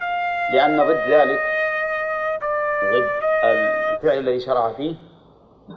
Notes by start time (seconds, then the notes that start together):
0.00 F5
0.80 D#5
2.41 D5
3.21 D#5